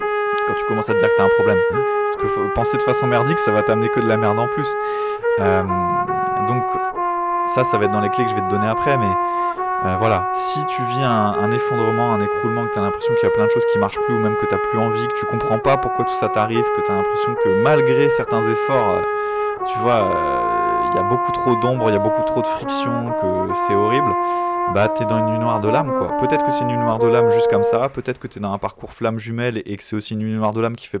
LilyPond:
\new Staff \with { instrumentName = "trombone" } { \time 4/4 \tempo 4 = 69 gis'4 ais'4 gis'8 g'8 gis'4~ | gis'2 ais'16 gis'16 f'8 fis'4 | f'4 fis'4 f'4 fis'4~ | fis'4 gis'2 ais'4 |
gis'2 fis'4 gis'4 | ais'4 gis'4. fis'8 f'4~ | f'4 dis'4 cis'8 dis'8 f'4~ | f'8 dis'4 d'16 c'16 d'4 ais4 | }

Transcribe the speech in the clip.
Quand tu commences à te dire que t'as un problème. Parce que penser de façon merdique, ça va t'amener que de la merde en plus. Euh, donc, ça, ça va être dans les clés que je vais te donner après, mais euh, voilà. Si tu vis un, effondrement, un écroulement, que tu as l'impression qu'il y a plein de choses qui marchent plus, ou même que tu plus envie, que tu comprends pas pourquoi tout ça t'arrive, que tu as l'impression que malgré certains efforts, euh, tu vois, il y a beaucoup trop d'ombre, il y a beaucoup trop de friction, que c'est horrible, bah t'es dans une nuit noire de l'âme quoi. Peut-être que c'est une nuit noire de l'âme juste comme ça, peut-être que t'es dans un parcours flamme jumelle et que c'est aussi une nuit noire de l'âme qui fait